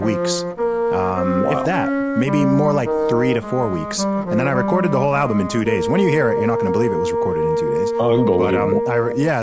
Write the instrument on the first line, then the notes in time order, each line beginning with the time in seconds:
bassoon
0.00 F3
0.56 A#3
1.14 C4
1.68 C#4
2.25 G3
2.83 D#3
3.40 G#3
3.96 G3
4.25 F3
4.51 G3
5.10 G#3
5.64 A#3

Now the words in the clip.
weeks. Um, wow. if that, maybe more like three to four weeks. And then I recorded the whole album in two days. When you hear it, you're not going to believe it was recorded in two days. Unbelievable. But, um, I, yeah.